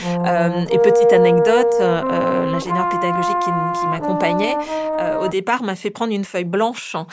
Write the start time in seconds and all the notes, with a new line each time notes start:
0.00 F3
0.65 A#3
1.98 C4
2.69 F4
3.99 D4
4.66 D#4